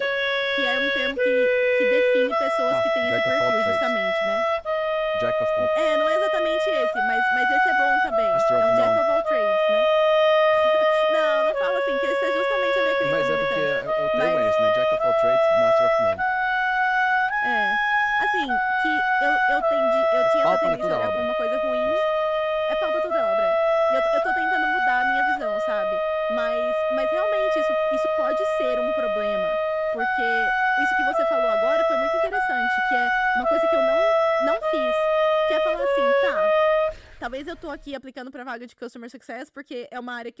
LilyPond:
\new Staff \with { instrumentName = "clarinet" } { \time 4/4 \tempo 4 = 52 cis''4 b'4 e''2 | dis''2 fis''4 e''4 | dis''2 cis''2 | dis''4 e''4 fis''4 gis''4 |
fis''4 e''4 dis''2 | e''4 fis''4 dis''2~ | dis''2 fis''4 e''4 | fis''4 e''4 dis''4 cis''8 dis''8 | }